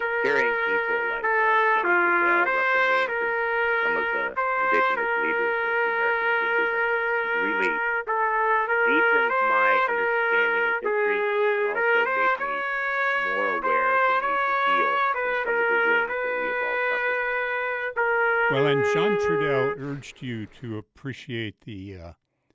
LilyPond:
\new Staff \with { instrumentName = "trumpet" } { \time 4/4 \tempo 4 = 97 ais'2 a'4 f'4 | c''4 ais'2 c''4 | ais'1~ | ais'4 a'4 ais'4 c''4 |
ais'4. gis'4. ais'8 c''8 | cis''2 c''4 cis''4~ | cis''8 b'8 ais'4 b'2~ | b'4 ais'4 gis'2 | }